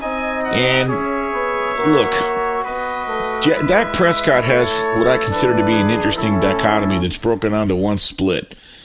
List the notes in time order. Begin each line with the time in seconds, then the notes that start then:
0.00 C4 D#4 D#5 G#5
0.44 F#5
0.87 C#4 G#4 C#5 E5
1.32 B3
1.75 A#3 F#4
2.63 B3 B4 D#5
3.06 A3
3.52 G#3 E4 E5
4.42 A3 A4 C#5
5.28 E3 D4 B4
5.71 G#4
6.15 A2 C#4 E4 A4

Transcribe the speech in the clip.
And look, Dak Prescott has what I consider to be an interesting dichotomy that's broken onto one split.